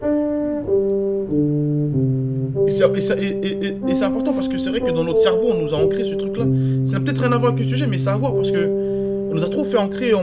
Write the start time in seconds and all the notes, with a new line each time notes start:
0.01 D4
0.66 G3
1.28 D3
1.92 C3
2.54 G3
3.82 C4
4.80 B3
5.10 A3
5.76 G3
6.38 C3
8.29 G3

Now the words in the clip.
Mm. Et c'est important parce que c'est vrai que dans notre cerveau, on nous a ancré ce truc-là. Ça n'a peut-être rien à voir avec le sujet, mais ça a à voir parce que on nous a trop fait ancrer en